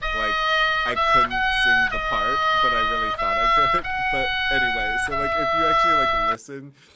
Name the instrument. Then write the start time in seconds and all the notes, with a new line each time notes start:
oboe
0.01 D#5
0.95 E5
1.29 F#5
1.91 D#5
3.17 E5
3.83 F#5
5.10 E5